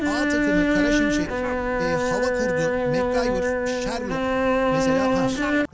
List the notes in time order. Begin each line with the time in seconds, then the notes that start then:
0.00 D4
1.29 B3
4.10 C4
5.36 D4